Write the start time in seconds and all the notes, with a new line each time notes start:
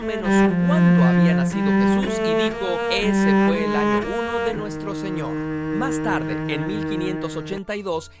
0.01 A3
0.24 G3
0.49 F3
1.52 G3
2.05 A3
2.51 A#3
3.03 G3
3.53 G#3
4.02 A#3
4.55 D#3